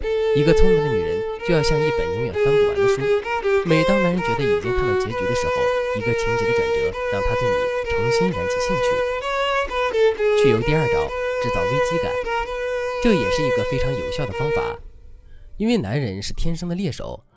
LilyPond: \new Staff \with { instrumentName = "violin" } { \time 4/4 \tempo 4 = 130 a'2. ais'4~ | ais'4 gis'4 g'8 gis'8 ais'8 g'8 | c''4 ais'8 gis'8 fis'4 b'4~ | b'4 ais'2 b'4~ |
b'4 ais'4 b'2 | cis''4 b'8 a'8 gis'4 ais'4 | b'2~ b'8 ais'8 b'4~ | b'2. ais'4 | }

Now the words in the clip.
一个聪明的女人就要像一本永远翻不完的书。每当男人觉得已经看到结局的时候，一个情节的转折让他对你重新燃起兴趣。去油第二招，制造危机感，这也是一个非常有效的方法。因为男人是天生的猎手，